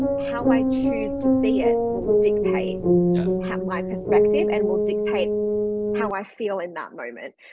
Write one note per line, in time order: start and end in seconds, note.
0.00 0.41 C#4
0.43 0.83 C4
0.83 1.22 C#4
1.22 1.61 C4
1.61 2.02 A#3
2.06 2.42 G#3
2.42 2.83 F#3
2.84 3.24 F3
3.24 4.05 F#3
4.07 6.10 G#3